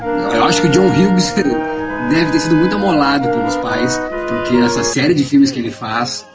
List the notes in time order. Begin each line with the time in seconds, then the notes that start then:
0.00 A#3 D4 A#4 F5
1.32 D#4
1.42 D#3 G5
1.77 G#5
1.88 G#3 B4
2.77 F5
3.20 A#3 D4 A#4
3.42 B3
3.65 D#4 F#4 D#5
4.09 G#3 F4 B4
4.52 A#3 A#4 C#5
4.74 G#4